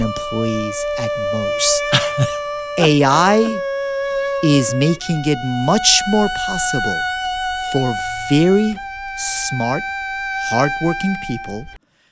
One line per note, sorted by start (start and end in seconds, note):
0.00 2.99 D5
3.00 5.00 C#5
5.00 8.75 F#5
8.75 11.75 G5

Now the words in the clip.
employees at most. AI is making it much more possible for very smart, hardworking people